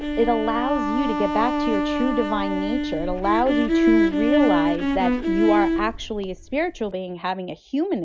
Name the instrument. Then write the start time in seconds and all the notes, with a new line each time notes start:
viola
0.00 D4
3.23 E4
3.47 D4
3.68 E4
4.11 D4
4.80 C#4
4.99 B3
5.23 E4